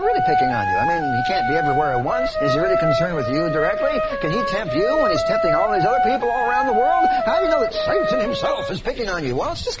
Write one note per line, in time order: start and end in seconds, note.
0.00 0.49 F#5
0.49 0.99 G#5
0.99 2.02 F#5
2.05 2.31 E5
2.32 2.55 D#5
2.55 3.07 E5
3.09 4.09 D#5
4.09 4.60 C#5
4.64 5.15 D#5
5.15 5.66 E5
5.66 6.18 F#5
6.19 6.69 G#5
6.69 7.18 F#5
7.18 7.70 E5
7.72 8.24 D#5
8.24 8.76 C#5